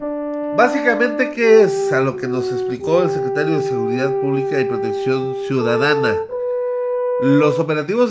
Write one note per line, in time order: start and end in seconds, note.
0.00 1.39 D4
1.40 2.09 G4
2.11 2.79 F#4
2.79 5.57 G4
5.57 6.27 A4
6.29 7.68 B4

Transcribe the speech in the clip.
Básicamente, ¿qué es? A lo que nos explicó el secretario de Seguridad Pública y Protección Ciudadana. Los operativos